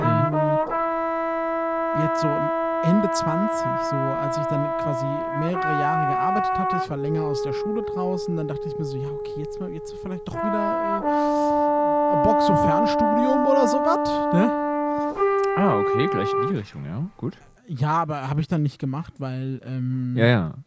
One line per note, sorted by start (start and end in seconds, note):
0.00 0.32 E4
0.32 0.66 D#4
0.70 5.52 E4
5.53 6.88 F#4
6.88 10.32 G#4
10.32 11.01 E4
11.01 15.15 D4
15.17 16.55 G4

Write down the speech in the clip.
ähm, jetzt so im Ende 20, so als ich dann quasi mehrere Jahre gearbeitet hatte. Ich war länger aus der Schule draußen. Dann dachte ich mir so, ja, okay, jetzt mal, jetzt vielleicht doch wieder äh, Bock so Fernstudium oder sowas, ne? Ah, okay, gleich in die Richtung, ja, gut. Ja, aber habe ich dann nicht gemacht, weil ähm, Ja, ja.